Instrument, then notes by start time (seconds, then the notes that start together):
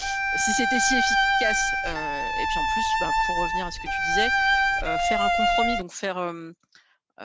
violin
0.00 G5
1.94 A5
3.85 G5
4.85 F5